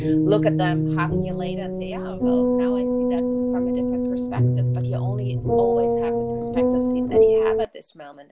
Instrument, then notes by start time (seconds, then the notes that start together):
tuba
0.00 D#3
1.11 F#3
2.20 B3
4.36 B2
5.47 A#3
6.54 B3
7.12 A3